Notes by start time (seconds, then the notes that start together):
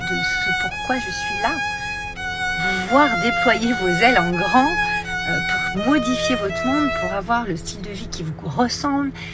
0.00 F#5
0.70 G#5
2.15 F#5
2.87 F5
3.62 F#5
4.32 G#5
5.04 F#5
5.76 D#5
6.49 E5